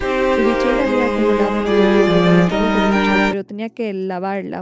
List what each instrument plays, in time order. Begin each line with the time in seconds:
0.00 cello C4, viola D#4, violin G4 C5
0.41 cello A#3
0.84 cello G#3, violin G#4
1.65 cello G3, viola F4, violin D5
2.07 cello F3
2.48 cello G3, viola D#4, violin A#4 D#5
2.91 viola D4, violin G5